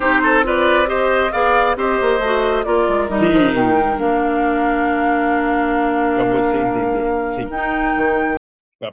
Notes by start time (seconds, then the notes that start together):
0.00 C4 D#4 G4 C5
0.23 A4
0.43 F4 B4 D5
0.86 G4 C5 D#5
1.32 B3 G#4 D5 F5
1.75 C4 G4 C5 D#5
2.01 A#3
2.19 A3 F#4
2.64 A#3 F4 A#4 D5
2.88 G#3
3.08 G3 D#4 D#5
3.32 F3
3.52 D#3 G5
3.97 A#3 D4 F5
7.49 D#4 G5
7.96 D#3